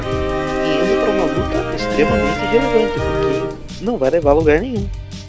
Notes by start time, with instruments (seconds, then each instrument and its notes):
0.00 cello C4, viola D#4, violin G4 D#5
1.51 cello A#3
1.77 cello G#3, violin C5 F5
2.35 cello A#3, viola D4, violin A#4
2.96 cello D#3, viola G4, violin D#5